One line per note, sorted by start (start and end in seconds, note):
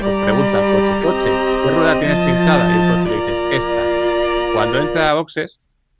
0.00 1.02 G3
0.00 2.04 G4
0.00 1.03 D5
0.00 2.04 A#5
1.03 2.04 C4
1.03 3.04 D#5
2.04 3.05 F3
2.04 5.09 F4
2.04 3.06 A5
3.04 5.09 A#3
3.04 5.08 D5
3.04 5.09 A#5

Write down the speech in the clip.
Pues pregunta al coche, coche, ¿qué rueda tienes pinchada? Y el coche le dices, esta. Cuando entra a boxes,